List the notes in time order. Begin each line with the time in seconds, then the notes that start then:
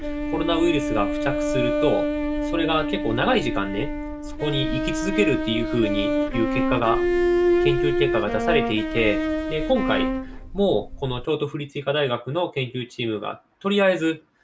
0.00 D4
4.38 D#4
5.81 D4
6.31 C4
6.84 F4
8.26 A#3
8.76 D#4
9.74 C4